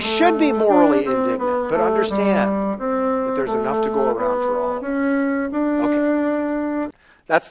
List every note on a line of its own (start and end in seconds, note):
0.00 0.66 A3
0.68 1.03 D4
1.05 1.38 C4
1.38 1.72 B3
1.73 2.08 A3
2.09 2.78 G3
2.78 3.45 C4
3.45 4.14 A3
4.16 4.81 B3
4.81 5.50 C#4
5.51 6.89 D4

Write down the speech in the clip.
should be morally indignant, but understand that there's enough to go around for all of us. Okay. That's